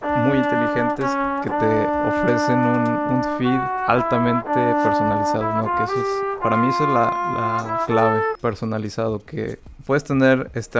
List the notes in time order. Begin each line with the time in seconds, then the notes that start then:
0.02 D4
0.99 C#4
1.50 D4
3.43 F#4
3.96 E4
4.45 D4
5.39 E4
5.64 F4
5.88 G4
6.41 F4
7.64 E4
7.89 A4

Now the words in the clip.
muy inteligentes que te ofrecen un, un, feed altamente personalizado, ¿no? Que eso es, para mí eso es la, la clave, personalizado, que puedes tener este,